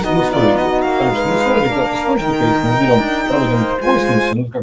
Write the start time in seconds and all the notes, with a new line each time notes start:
0.00 B3 D#4 F#4 D#5
0.31 F4 D5
0.57 F#4 D#5
0.81 A#3 F5
1.11 G#3 B4
1.64 A#3 D4 A#4
2.16 D#3 D#4 G5
2.72 D#4
2.98 D4
3.28 C4 C5
3.50 A#3
3.79 G#3 F4 G#5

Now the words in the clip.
синусоиде, потому что синусоиды вот от источника, если мы берем, проводим эти косинусы, ну, как